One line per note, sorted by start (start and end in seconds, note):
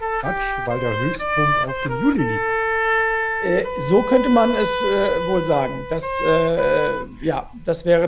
0.00 0.23 A4
0.23 0.69 G4
0.69 1.17 C5
1.19 1.67 D5
1.67 1.88 C5
1.88 2.13 A#4
2.17 3.62 A4
3.64 6.01 B4
6.01 6.49 C5
6.56 7.04 B4